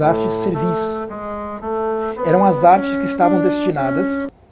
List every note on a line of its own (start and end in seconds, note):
0.01 0.53 A2
0.53 1.07 A3
1.09 1.60 G#3
1.60 2.14 A3
2.15 2.69 B3
2.69 3.19 C#4
3.19 3.73 D4
3.75 4.29 C#4